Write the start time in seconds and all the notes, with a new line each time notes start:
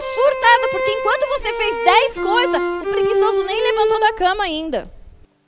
0.00 C5
1.41 A#4
2.16 F4
2.83 G4
3.50 A4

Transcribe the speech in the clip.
surtado, porque enquanto você fez dez coisas, o preguiçoso nem levantou da cama ainda.